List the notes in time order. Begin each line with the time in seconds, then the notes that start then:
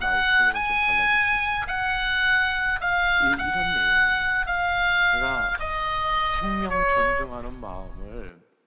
0.00 F#5
0.54 G#5
1.67 F#5
2.80 F5
3.37 F#5
4.46 F5
5.59 D#5
6.69 C#5